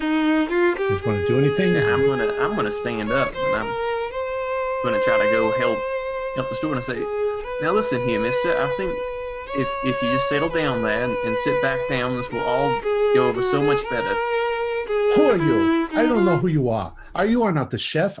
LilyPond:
\new Staff \with { instrumentName = "violin" } { \time 4/4 \tempo 4 = 117 dis'4 f'8 g'8 gis'2~ | gis'2 cis''8 c''8 ais'4 | c''1~ | c''4. gis'4 b'4.~ |
b'2~ b'8 cis''4.~ | cis''8 b'2.~ b'8 | ais'4 gis'4 fis'8 gis'8 ais'4~ | ais'4 gis'4 e'4 dis'8 f'8 | }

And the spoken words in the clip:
You guys want to do anything? Yeah, I'm gonna I'm gonna stand up and I'm gonna try to go help help the steward and I say, now listen here, Mister. I think if if you just settle down there and, and sit back down, this will all go over so much better. Who are you? I don't know who you are. Are you are not the chef?